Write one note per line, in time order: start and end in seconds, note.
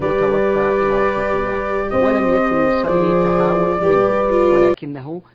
0.00 1.89 G3
0.00 2.83 G4
0.00 1.88 B4
0.00 1.89 D5
1.89 2.87 C4
1.89 3.82 C5
1.89 2.84 D#5
2.83 3.80 F3
2.83 3.78 G#4
2.83 4.74 D5
3.80 4.74 G3
3.80 4.29 G4
3.80 4.74 B4
4.30 4.74 F4